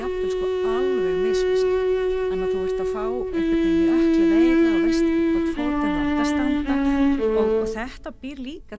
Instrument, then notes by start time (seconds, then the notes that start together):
viola
0.00 F#4
3.32 E4
5.56 D4
6.64 C#4
7.18 A3